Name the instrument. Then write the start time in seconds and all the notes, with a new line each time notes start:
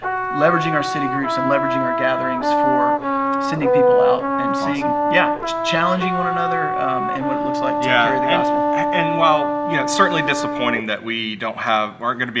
trombone
0.02 F#4
1.22 E4
2.40 D4
3.01 C#4
3.62 B3
4.19 C#4
4.78 D4
5.41 E4
5.99 F#4
7.19 D4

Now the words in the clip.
leveraging our city groups and leveraging our gatherings for sending people out and seeing, yeah, ch- challenging one another um, and what it looks like to carry the and, gospel. And while you know, it's certainly disappointing that we don't have, aren't going to be